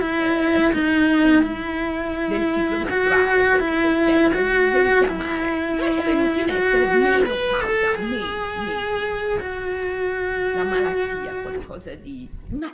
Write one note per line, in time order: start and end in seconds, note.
0.00 0.72 E4
0.73 1.42 D#4
1.42 2.87 E4
2.90 3.59 F#4
3.59 4.32 E4
4.33 5.06 F#4
5.06 6.49 E4
6.49 7.21 F#4
7.26 7.61 B4
7.61 7.95 A4
7.95 9.39 G#4
9.39 11.56 F#4